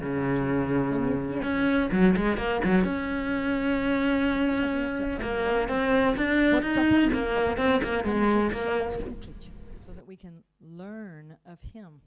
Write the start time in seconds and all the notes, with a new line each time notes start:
0.00 C#3
1.42 C#4
1.91 F#3
2.16 G#3
2.37 A#3
2.64 F#3
2.84 C#4
5.21 A#3
5.68 C4
6.16 D4
6.61 D#4
7.13 A#3
7.57 C4
7.83 A#3
8.04 G#3
8.51 A#3